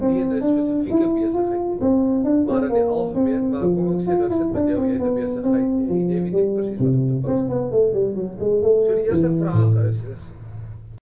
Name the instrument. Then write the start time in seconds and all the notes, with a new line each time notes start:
tuba
0.00 C4
0.41 D4
0.90 E4
1.33 F4
1.81 C4
2.24 D4
2.49 C4
2.69 A#3
3.14 C4
3.61 F3
4.06 F4
4.29 E4
4.54 D4
4.76 C4
4.98 B3
5.43 C4
5.88 F3
6.32 G3
6.79 C3
7.26 C4
7.48 B3
7.71 A3
7.93 G3
8.15 F#3
8.39 G#3
8.62 A3
9.11 E3
9.52 A2